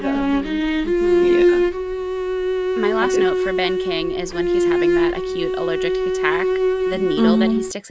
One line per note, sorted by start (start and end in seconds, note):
0.00 0.43 C#4
0.44 0.86 D#4
0.86 1.71 F4
1.71 4.29 F#4
4.32 5.14 F4
5.14 7.71 F#4